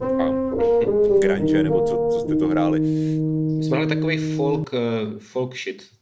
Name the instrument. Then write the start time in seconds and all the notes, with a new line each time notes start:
tuba
0.00 C4
0.57 A#3
0.86 G#3
1.08 G3
1.39 D#3
1.69 A#3
2.24 D#3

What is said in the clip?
a grunge, nebo co, co jste to hráli, my jsme hráli takový folk, uh, folk shit.